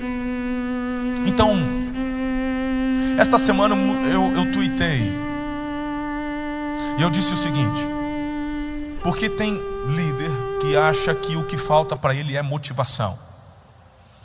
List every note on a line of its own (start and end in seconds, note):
0.00 1.93 B3
1.93 4.93 C4
4.98 8.98 D4
9.00 11.96 G4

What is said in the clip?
Então, esta semana eu, eu tuitei, e eu disse o seguinte: porque tem líder que acha que o que falta para ele é motivação.